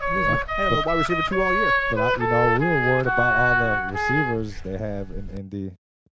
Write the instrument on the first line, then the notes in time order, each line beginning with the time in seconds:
oboe
0.00 C#5
0.47 D#5
0.87 E5
1.08 D#5
1.30 C#5
1.95 B4
2.19 A4
2.59 G#4
3.05 F#4
3.93 G#4